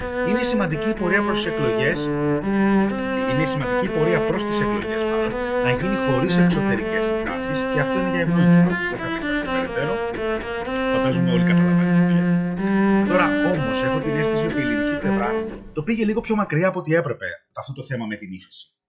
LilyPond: \new Staff \with { instrumentName = "cello" } { \time 4/4 \tempo 4 = 124 b4. a8 gis4 a4 | d4 g4 c'4. b8 | a4 gis4 a4 b4 | c'4 f8 g8 a4 c'4~ |
c'4 f4 f'8 e'8 d'8 c'8 | ais4 a8 ais8 c'4 f4~ | f2 g4 d'4 | c'4 a4 d'4 g8 a8 | }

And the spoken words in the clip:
είναι σημαντική η πορεία προς τις εκλογές είναι σημαντική η πορεία προς τις εκλογές, μάλλον, να γίνει χωρίς εξωτερικές εντάσεις και αυτό είναι για ευνόητους λόγους. Δεν θα επεκταθώ περαιτέρω. Φαντάζομαι όλοι καταλαβαίνετε το γιατί. Τώρα όμως έχω την αίσθηση ότι η ελληνική πλευρά το πήγε λίγο πιο μακριά από ό,τι έπρεπε αυτό το θέμα με την ύφεση.